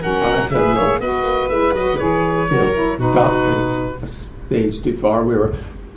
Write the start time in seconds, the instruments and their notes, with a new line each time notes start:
0.00 tuba F#3, saxophone C#4, violin A#4, oboe F#5
0.49 tuba G#3, saxophone G#4, violin B4, oboe E5
0.76 tuba A#3, violin C#5
1.00 tuba B3, saxophone F#4, violin B4, oboe D#5
1.23 tuba A#3
1.48 tuba G#3, saxophone E4, oboe E5
1.73 tuba F#3, saxophone F#4, oboe D#5
1.98 tuba E3, saxophone G#4, oboe C#5
2.48 tuba F#3, saxophone F#4, violin A#4
2.73 saxophone E4
2.97 tuba B2, saxophone D#4, violin F#4, oboe B4